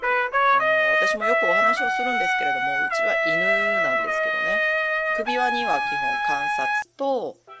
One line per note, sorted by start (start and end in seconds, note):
0.02 0.31 B4
0.32 0.59 C#5
0.59 1.17 D#5
1.20 1.76 E5
1.76 2.90 F#5
2.90 4.06 E5
4.06 5.23 D#5
5.25 6.82 G#5